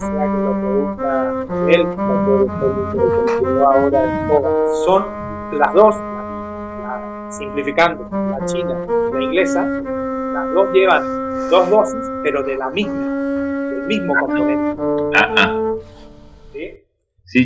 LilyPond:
\new Staff \with { instrumentName = "bassoon" } { \time 4/4 \tempo 4 = 122 g2 c'4 f4 | g4 gis4 ais4 c'8 cis'8 | dis'4 dis4 gis2~ | gis1~ |
gis8 g8 f4 ais8 c'8 cis'4 | c'1~ | c'2 cis'2~ | cis'4 d'4 d4 a4 | }